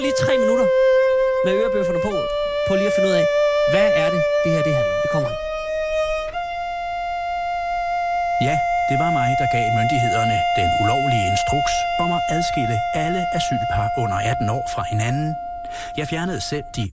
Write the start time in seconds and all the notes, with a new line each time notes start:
0.00 C5
2.10 D5
5.26 D#5
6.33 F5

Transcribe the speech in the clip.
lige tre minutter med ørebøfferne på, på lige at finde ud af, hvad er det, det her det handler om. Det kommer her. Ja, det var mig, der gav myndighederne den ulovlige instruks om at adskille alle asylpar under 18 år fra hinanden. Jeg fjernede selv de